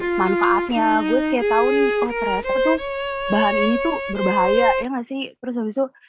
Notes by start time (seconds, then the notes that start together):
0.00 F4
0.73 D#4
1.39 G#4
2.08 A#4
2.43 C5
2.77 C#5
4.15 C5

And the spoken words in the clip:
manfaatnya gue kayak tahu nih oh ternyata tuh bahan ini tuh berbahaya ya nggak sih terus habis itu